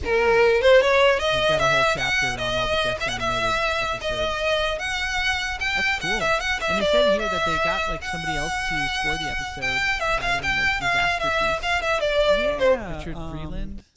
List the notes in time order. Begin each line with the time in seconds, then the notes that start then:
0.04 A#4
0.61 C5
0.81 C#5
1.19 D#5
1.59 E5
1.97 F#5
2.37 D#5
3.00 E5
3.08 F#5
3.19 E5
4.01 D#5
4.78 F#5
5.59 G5
6.00 F#5
6.20 E5
6.40 F#5
6.61 E5
6.80 D5
7.19 E5
8.01 F#5
9.61 G5
9.99 E5
10.21 F5
10.43 G5
10.80 F5
11.19 E5
11.62 F5
11.82 E5
12.00 D5
12.59 C5